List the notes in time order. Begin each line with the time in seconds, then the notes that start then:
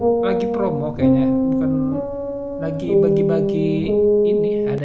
0.00 A#3
1.00 C4
1.91 C#4
2.87 G3
3.86 G#3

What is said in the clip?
lagi promo kayaknya, bukan lagi bagi-bagi ini ada